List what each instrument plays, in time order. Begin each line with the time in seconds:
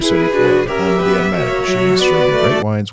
0.00 cello E4, viola E4, violin G#4 B4
0.32 cello D4, viola F#4
0.66 cello C#4, viola G4, violin A#4 E5
0.98 cello B3, violin B4
1.32 cello A#3, viola F#4, violin C#5
1.67 cello F#3
1.98 cello B3, violin B4 D5
2.31 cello A3
2.47 violin A4